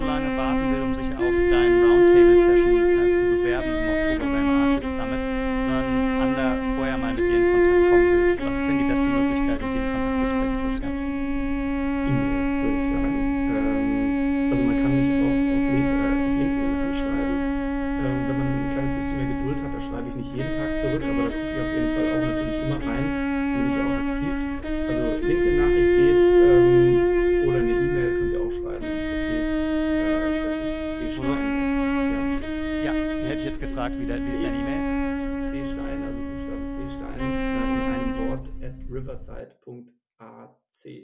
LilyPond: \new Staff \with { instrumentName = "viola" } { \time 4/4 \tempo 4 = 50 c'4 f'2 dis'8 cis'8 | c'2 f'4 cis'4 | c'4 cis'2.~ | cis'1~ |
cis'4 dis'8 cis'16 dis'4~ dis'16 cis'4~ | cis'8 dis'8 f'2. | dis'2 cis'4 dis'4 | cis'2. c'4 | }